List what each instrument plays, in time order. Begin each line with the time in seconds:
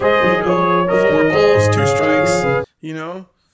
0.00 tuba G#3, trombone G#4, horn C5, trumpet D#5
0.22 tuba F#3
0.44 tuba F3, horn C#5, trumpet C#5
0.87 tuba F#3, trombone A#4, trumpet D#5
1.09 tuba D#3
1.31 tuba G#3, trombone G#4, horn C5
1.55 tuba G#2
1.76 tuba C#3, horn C#5, trumpet F5
1.98 tuba D#3
2.22 tuba F3
2.43 tuba C#3, horn B4